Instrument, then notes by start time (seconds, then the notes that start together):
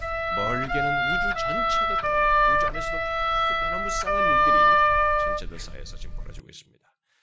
oboe
0.00 E5
0.67 F5
1.35 E5
2.02 D5
2.73 E5
4.05 D5